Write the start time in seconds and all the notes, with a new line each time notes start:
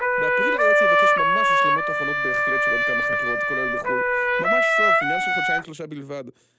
0.00 B4
0.58 D5
1.17 C#5
1.76 D5
3.84 B4
4.44 E5
5.01 F#5